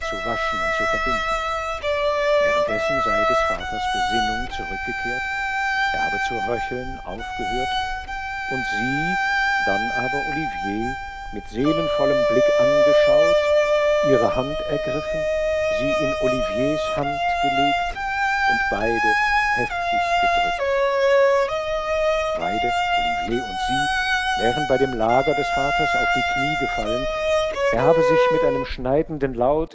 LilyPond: \new Staff \with { instrumentName = "violin" } { \time 4/4 \tempo 4 = 67 e''2 d''4 e''4 | fis''4 g''2. | fis''4 g''2.~ | g''4 d''2. |
dis''2. f''4 | g''4 gis''4 f''4 cis''4 | dis''4 f''4 fis''2 | f''2 dis''8. cis''16 b'4 | }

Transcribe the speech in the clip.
zu waschen und zu verbinden. Währenddessen sei des Vaters Besinnung zurückgekehrt, er habe zu röcheln aufgehört, und sie, dann aber Olivier, mit seelenvollem Blick angeschaut, ihre Hand ergriffen, sie in Oliviers Hand gelegt und beide heftig gedrückt. Beide, Olivier und sie, wären bei dem Lager des Vaters auf die Knie gefallen, er habe sich mit einem schneidenden Laut